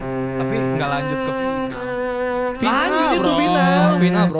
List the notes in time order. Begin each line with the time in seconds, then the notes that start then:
0.00 C3
0.85 C4
1.73 B3
2.55 C4
3.45 F3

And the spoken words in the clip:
Tapi nggak lanjut ke final. Lanjut itu final. Final bro.